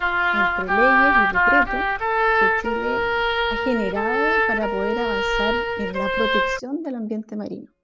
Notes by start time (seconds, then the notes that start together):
0.00 F4
0.67 G4
1.33 F4
1.65 G4
2.00 A4
2.63 A#4
3.94 A4
4.61 A#4
5.93 C5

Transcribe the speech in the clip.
entre leyes y decretos que Chile ha generado para poder avanzar en la protección del ambiente marino.